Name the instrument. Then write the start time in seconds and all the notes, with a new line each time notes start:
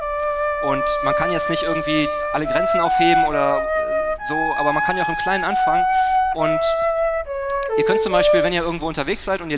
flute
0.00 D5
2.43 E5
2.84 F#5
3.29 D#5
4.17 G#5
5.47 F#5
6.37 E5
7.25 C#5
7.68 A4
8.10 D5